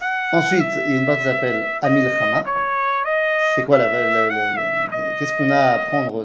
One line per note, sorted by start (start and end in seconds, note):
0.00 0.59 F#5
0.59 1.82 E5
1.83 2.44 D#5
2.45 3.04 C#5
3.04 3.65 D#5
3.72 4.29 E5
4.29 4.56 F#5
4.56 4.87 E5
4.91 6.09 D#5